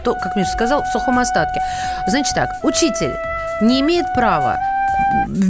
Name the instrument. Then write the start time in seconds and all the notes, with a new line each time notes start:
flute
0.00 F#5
2.60 E5
3.95 F#5
4.59 G5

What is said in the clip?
то, как Миша сказал, в сухом остатке. Значит так, учитель не имеет права в